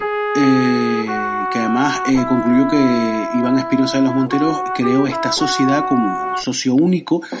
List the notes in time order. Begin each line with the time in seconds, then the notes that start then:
0.00 G#4
1.07 F#4
2.16 E4
4.29 F#4
4.81 G4
5.10 E4
5.39 F#4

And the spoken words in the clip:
eh, que además eh, concluyó que Iván Espinosa de los Monteros creó esta sociedad como socio único